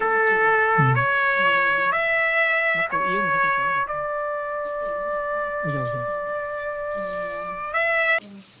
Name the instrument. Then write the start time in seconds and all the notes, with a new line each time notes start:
trumpet
0.00 A4
0.95 C#5
1.92 E5
2.90 C#5
3.87 D5
7.73 E5